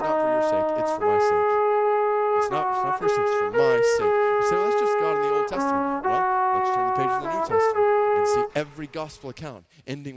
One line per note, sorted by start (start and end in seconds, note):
0.00 1.00 D#4
1.00 2.50 G#4
2.50 3.00 F#4
3.01 3.51 G#4
3.53 4.00 A#4
4.00 5.50 G#4
5.54 6.03 C#4
6.03 7.23 F#4
7.23 7.48 E4
7.50 7.74 A4
7.74 8.49 G#4